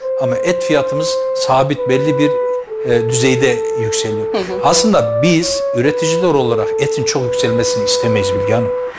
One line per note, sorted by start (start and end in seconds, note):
0.00 1.75 C5
1.75 2.64 B4
2.67 4.47 A4
4.47 4.91 B4
4.91 5.36 D5
5.39 5.82 C#5
5.82 6.27 B4
6.27 7.17 A4
7.17 8.95 B4